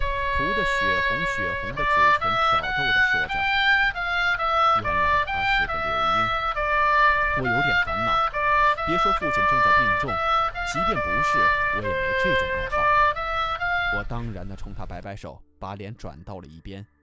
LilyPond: \new Staff \with { instrumentName = "oboe" } { \time 4/4 \tempo 4 = 137 cis''1 | d''4 e''4 fis''4. g''8~ | g''4 f''4 e''4 d''4 | g''4 e''2 d''4~ |
d''4 f''4 e''4 d''4 | e''4 d''2 e''4 | f''8 e''8 d''2 c''4~ | c''4 d''4 e''4 f''4 | }